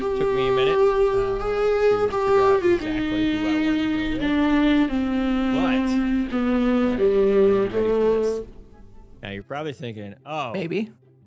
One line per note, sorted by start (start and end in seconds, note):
0.00 1.40 G4
1.40 2.09 G#4
2.11 2.61 G4
2.61 2.78 F4
2.80 4.19 D#4
4.20 4.88 D4
4.88 6.28 C4
6.31 6.98 B3
6.98 7.68 G3
7.72 8.42 A3